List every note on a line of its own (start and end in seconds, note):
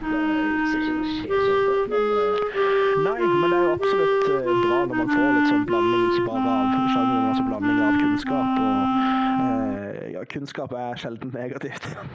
0.01 1.27 D#4
1.27 1.88 G4
1.88 2.51 G#4
2.53 3.16 G4
3.16 3.78 F4
3.78 4.41 G4
4.43 4.89 F4
4.89 5.04 D#4
5.05 5.66 D4
5.66 6.29 F4
6.30 7.57 C4
7.58 8.21 D4
8.22 9.78 C4